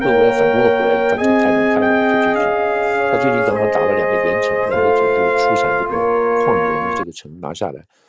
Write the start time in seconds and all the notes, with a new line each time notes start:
0.00 A#3 A#4 C#5 G5
1.16 C4 G#4 D#5 G#5
1.81 G5
2.35 C#4 F5
2.97 C#5
3.51 G#3 C5 D#5
4.70 A3 F4 F5
5.89 A#3 A#4 C#5